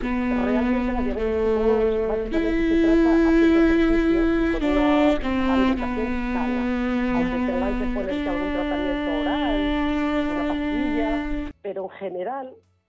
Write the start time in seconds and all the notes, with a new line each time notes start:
0.02 B3
1.17 A3
2.31 E4
4.60 D4
5.22 C4
5.77 B3
8.09 D4